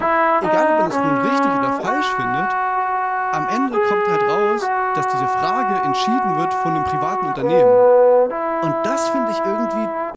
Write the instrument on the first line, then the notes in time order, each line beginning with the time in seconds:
trombone
0.00 E4
0.43 D#4
0.90 C#4
1.86 F#4
3.73 G#4
4.61 F#4
7.38 B3
8.30 E4